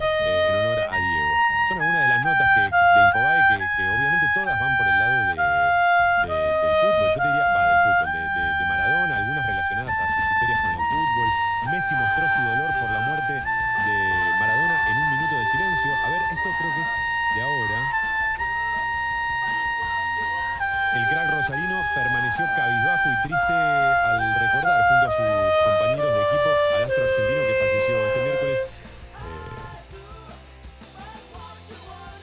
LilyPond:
\new Staff \with { instrumentName = "clarinet" } { \time 4/4 \tempo 4 = 67 dis''4 ais''4 gis''8 g''8 f''8 g''8 | gis''4 g''4 f''4 dis''4 | f''4 g''2 a''4 | ais''4 g''2 a''4~ |
a''2~ a''16 ais''4.~ ais''16 | a''8 ais''2~ ais''8 g''4 | gis''4 g''4 f''4 g''8 f''8 | dis''4 d''4 c''2 | }